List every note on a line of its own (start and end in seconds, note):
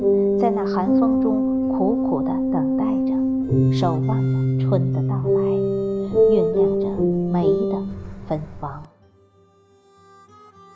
0.00 0.85 G3
0.85 3.46 C4
3.50 5.23 C3
5.23 6.10 G3
6.13 6.53 A3
6.53 6.96 G3
6.97 7.40 F3
7.41 7.84 G3